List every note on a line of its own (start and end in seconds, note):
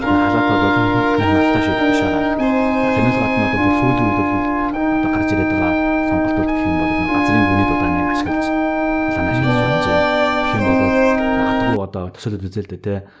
0.00 1.18 D4
0.00 1.21 F4
0.00 2.36 A#4
0.00 1.18 F5
1.18 1.76 D#4
1.18 3.56 D#4
1.18 2.36 G5
1.77 2.36 D4
2.37 3.55 C4
2.37 3.55 C5
2.37 4.73 G#5
3.55 4.71 D4
3.55 4.74 F4
3.55 9.42 A#4
4.71 7.07 D#4
4.71 6.47 G5
6.47 8.23 G#5
7.07 8.24 D4
7.07 8.24 F4
8.24 9.42 D#4
8.24 9.44 D#4
8.24 11.76 G5
9.42 10.62 B3
9.42 10.60 D4
9.42 10.59 D5
10.59 11.76 C4
10.59 11.76 D#4
10.59 11.17 C5
11.18 11.76 A#4